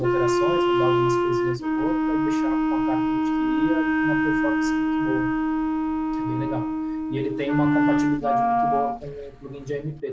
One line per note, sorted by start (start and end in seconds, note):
0.00 1.56 F4
1.59 7.43 D#4
7.44 8.20 D4
8.20 8.98 A#3